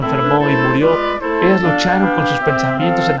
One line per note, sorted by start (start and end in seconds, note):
0.00 0.39 A2
0.00 0.19 C4
0.00 0.39 E4
0.00 0.18 A4
0.18 0.39 D4
0.18 0.38 B4
0.39 0.79 A3
0.39 0.79 E4
0.39 0.79 A4
0.39 0.80 C5
0.79 1.19 G#3
0.79 1.19 F4
0.79 1.20 B4
0.79 1.20 D5
1.19 1.61 A3
1.19 1.59 E4
1.19 2.00 A4
1.19 1.60 C5
1.61 1.99 D4
1.61 2.39 D4
1.61 2.41 F5
1.99 2.39 B3
1.99 2.80 G4
2.39 3.18 C4
2.39 2.78 C4
2.39 2.78 E5
2.78 3.18 F3
2.78 3.18 A4
2.78 3.18 F5